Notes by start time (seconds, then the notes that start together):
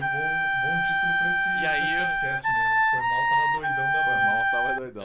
0.01 G5
2.43 A5
2.99 A#5
3.61 G5